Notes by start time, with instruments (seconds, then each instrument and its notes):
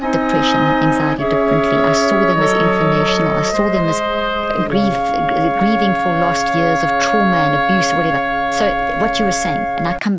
0.00 bassoon C4, clarinet D#4, oboe D#5, flute G#5
1.17 bassoon C#4, clarinet G#4, oboe C#5, flute E5
2.34 bassoon F#3, clarinet A4, flute D#5
3.52 bassoon G#3, clarinet G#4, oboe C5
4.69 bassoon C#3, oboe C#5, flute F5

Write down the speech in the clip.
depression and anxiety differently. I saw them as informational. I saw them as mm-hmm. Uh, grief, grieving for lost years of trauma and abuse, whatever. So what you were saying, and I come